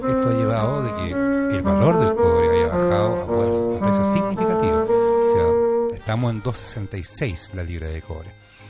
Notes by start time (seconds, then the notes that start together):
0.00 C4
0.57 G#3
1.08 C#4
1.63 G3
1.88 A3
2.15 A#3
2.71 F3
3.26 A#2
3.79 G3
4.35 A3
4.86 A#3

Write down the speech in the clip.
Esto ha llevado de que el valor del cobre haya bajado a, pues- precios significativos. O sea, estamos en 2.66 la libra de cobre.